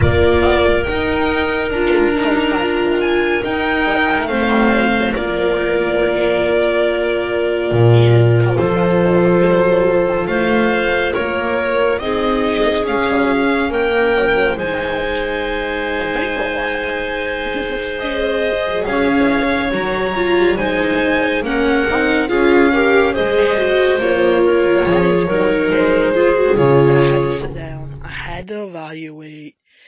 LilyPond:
<<
  \new Staff \with { instrumentName = "violin" } { \time 4/4 \tempo 4 = 70 d''4 g''4 ais''4. gis''8 | g''4 f''4 d''2~ | d''2 c''2 | f''4 cis''4 dis''4 f''4 |
g''4 gis''2.~ | gis''4 dis''4 f''4 ais''4 | gis''4 fis''4 f''4 dis''4 | cis''2 c''4 cis''4 | }
  \new Staff \with { instrumentName = "clarinet" } { \time 4/4 ais'1~ | ais'4 c''4 ais'2~ | ais'2 a'2 | c''4 ais'4 gis'2 |
ais'4 c''2.~ | c''2 cis''2 | c''4 ais'4 gis'8 ais'8 c''4~ | c''8 ais'8 gis'8 ais'4 gis'4. | }
  \new Staff \with { instrumentName = "viola" } { \time 4/4 f'4 dis'4 f'8 dis'8 f'4 | dis'4 c'4 f'2~ | f'1~ | f'2 dis'4 cis'4~ |
cis'4 dis'2.~ | dis'4 gis'2 fis'8 f'8 | dis'4 cis'8 dis'8 f'8 g'8 gis'8 fis'8 | f'4. dis'4 f'16 fis'16 f'4 | }
  \new Staff \with { instrumentName = "double bass" } { \time 4/4 ais4 dis'4 d'2 | dis'4 a4 ais2~ | ais4 ais,4 f2 | a4 ais4 c'4 cis'4 |
ais4 gis2.~ | gis2 cis'4 fis4 | gis4 ais8 c'8 cis'4 gis4 | ais4 f8 fis8 gis4 cis4 | }
>>